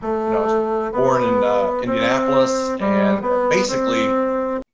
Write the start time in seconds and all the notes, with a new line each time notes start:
0.02 A3
0.91 B3
1.86 C4
2.79 G3
3.21 B3
3.68 C4